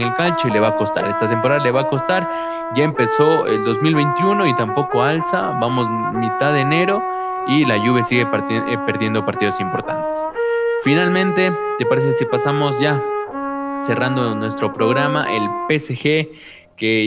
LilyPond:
\new Staff \with { instrumentName = "trombone" } { \time 4/4 \tempo 4 = 122 fis'8 e'8 dis'4 e'4. dis'8 | e'2 a'4 g'4 | f'4. fis'8 gis'8 f'8 fis'8 f'8~ | f'8 fis'2. f'8~ |
f'8 cis'2~ cis'8 fis'4 | dis'4 ais'4 gis'2 | ais'4 gis'2 cis'4~ | cis'2 c'4 f'4 | }